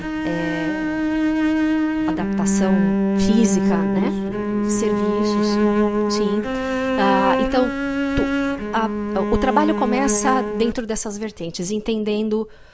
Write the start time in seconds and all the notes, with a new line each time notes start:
0.00 D#4
2.18 G3
4.31 G#3
6.43 C4
7.50 C#4
8.59 G#3